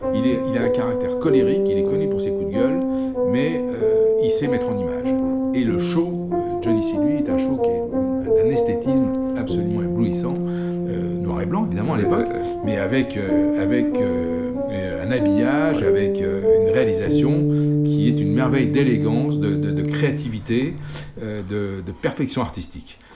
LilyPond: \new Staff \with { instrumentName = "tuba" } { \time 4/4 \tempo 4 = 95 c'4 b4 g2 | c'4 b4 a4 b4 | c'4 f4 f'8 e'8 d'8 c'8 | ais8 c'8 a8 ais8 c'4 f4~ |
f2. f'4 | cis'4 d'4 b4 cis'4 | d'4 g4 a4 d4~ | d1 | }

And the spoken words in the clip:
Il, est, il a un caractère colérique, il est connu pour ses coups de gueule, mais euh, il sait mettre en image. Et le show, euh, Johnny Sylvie, est un show qui est d'un esthétisme absolument éblouissant, euh, noir et blanc évidemment à l'époque, mais avec, avec un habillage, avec une réalisation qui est une merveille d'élégance, de, de- de créativité, euh, de, de perfection artistique.